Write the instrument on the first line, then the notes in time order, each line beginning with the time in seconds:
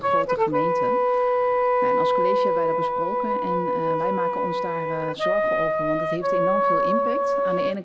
saxophone
0.00 C#5
0.27 B4
0.36 A4
0.51 B4
5.18 D#5
6.19 C#5